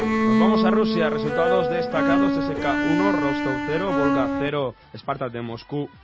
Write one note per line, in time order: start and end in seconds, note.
0.00 1.28 A3
1.28 1.91 B3
1.91 2.55 C#4
2.58 3.86 D4
3.86 4.48 C#4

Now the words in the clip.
Nos vamos a Rusia, resultados destacados, SK 1, Rostov 0, Volga 0, Spartak de Moscú